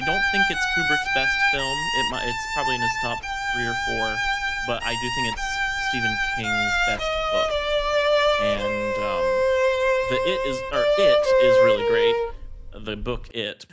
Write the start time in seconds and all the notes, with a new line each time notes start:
0.00 G5
0.52 F#5
1.04 G5
1.58 A#5
2.13 A5
3.22 G5
4.80 A#5
5.36 G5
6.43 F5
6.99 D#5
7.50 D5
8.58 C5
10.72 D5
11.24 C5
11.77 A#4